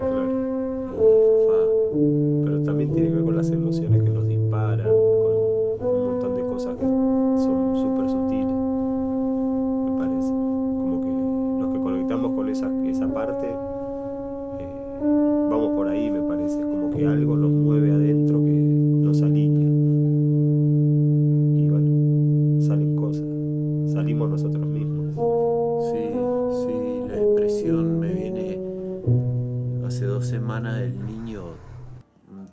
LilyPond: \new Staff \with { instrumentName = "tuba" } { \time 4/4 \tempo 4 = 62 c'4 a4 d4 e4 | a,4 a4 b4 c'4~ | c'1~ | c'4. cis'2 d'8~ |
d'4. d2~ d8~ | d1~ | d2 ais4 b4 | gis8 e8 fis4 b,2 | }